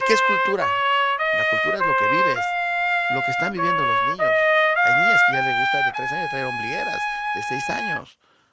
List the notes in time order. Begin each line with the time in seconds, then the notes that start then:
0.00 C5
0.59 C#5
1.18 D#5
1.79 C5
2.35 F5
3.56 C#5
4.19 D#5
4.75 F5
5.32 G5
5.93 G#5